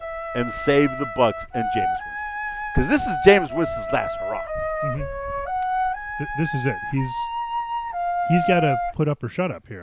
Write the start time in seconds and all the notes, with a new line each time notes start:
0.00 E5
1.50 F#5
1.97 G#5
2.96 F#5
3.48 E5
4.46 D#5
4.97 C#5
5.45 F#5
5.93 G#5
6.96 A#5
7.92 F5